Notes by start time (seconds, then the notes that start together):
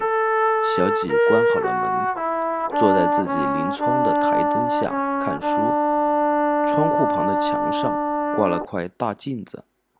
0.00 A4
1.08 A#4
1.62 F#4
2.16 E4
2.71 D4
3.25 C#4
3.78 D4
4.87 C#4
5.40 D4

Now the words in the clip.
小几关好了门，坐在自己临窗的台灯下看书。窗户旁的墙上。挂了块大镜子，